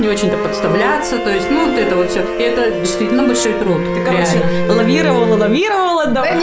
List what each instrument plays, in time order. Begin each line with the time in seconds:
0.00 cello G#3, viola G#4, violin C5 D#5
0.49 viola G4
0.97 cello A3, viola F4, violin F5
1.98 violin D#5
2.69 cello A#3, violin D5
3.17 violin A#4
3.65 cello F3, violin C5
4.62 violin A4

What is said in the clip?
не очень-то подставляться, то есть, ну, вот это вот все. И это действительно большой труд. Ты, короче, лавировала, лавировала, да давай.